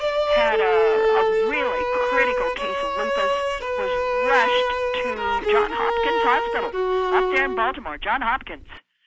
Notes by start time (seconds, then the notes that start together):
0.00 D5
0.51 A4
1.52 B4
2.57 C#5
3.60 B4
5.16 A#4
5.44 G#4
5.68 A#4
6.71 F#4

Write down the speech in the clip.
had a, a really critical case of lupus, was rushed to John Hopkins Hospital up there in Baltimore, John Hopkins.